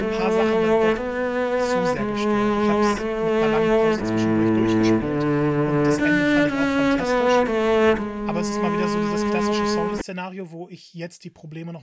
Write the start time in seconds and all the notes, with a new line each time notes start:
0.00 A3
0.96 B3
1.96 G#3
2.98 A3
4.00 A2
5.01 D3
5.98 D4
6.48 C#4
6.99 B3
7.46 A3
7.97 G#3